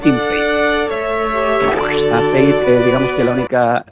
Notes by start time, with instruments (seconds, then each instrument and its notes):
0.00 cello D4, viola A4, violin D5 F#5
0.88 cello A3, violin C#5 E5
1.32 viola G4
1.74 cello D3, viola F#4, violin A4 D5
2.62 cello B3, violin B4